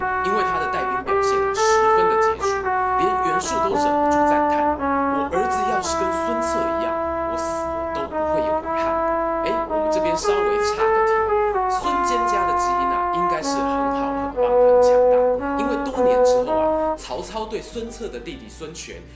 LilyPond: \new Staff \with { instrumentName = "trombone" } { \time 4/4 \tempo 4 = 113 fis'2 g'4 a'4~ | a'8 g'8 fis'4. e'8 d'4~ | d'4 cis'4 fis'4 e'4~ | e'2.~ e'16 dis'8.~ |
dis'16 e'2 dis'4 gis'8.~ | gis'16 a'4 gis'8 fis'8 f'4.~ f'16~ | f'4~ f'16 cis'4.~ cis'16 b4~ | b4 cis'4 b4 dis'4 | }